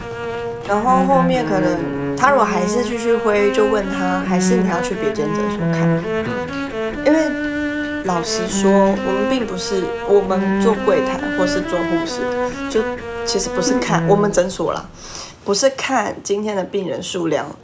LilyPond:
\new Staff \with { instrumentName = "cello" } { \time 4/4 \tempo 4 = 134 ais4. gis8 fis8 f8 dis4 | cis4 gis4. ais4 c'8~ | c'8 cis'4 fis4 b8 a8 gis8~ | gis8 e4 a8 b8 cis'8 a8 d'8~ |
d'2 ais8 a8 g4 | c'4 ais2 g4 | c'4 d'4 e'4 b4 | cis'8 b8 ais4 b4 e4 | }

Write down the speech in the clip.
然后后面可能他如果还是继续挥，就问他还是你要去别间诊所看。嗯，因为老实说，我们并不是我们做柜台或是做护士的，就其实不是看、嗯、我们诊所啦，不是看今天的病人数量